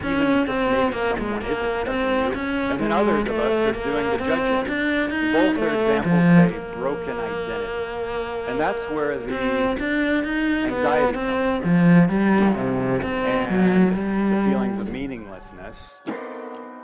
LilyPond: \new Staff \with { instrumentName = "cello" } { \time 4/4 \tempo 4 = 129 cis'4 c'4 ais8 gis8 ais4 | c'4 cis'4 gis4 a4 | ais4 c'4 d'4 dis'4 | a4 f4 ais2~ |
ais1 | c'4 d'4 dis'4 b4 | c'4 f4 g4 c4 | c'4 fis4 g2 | }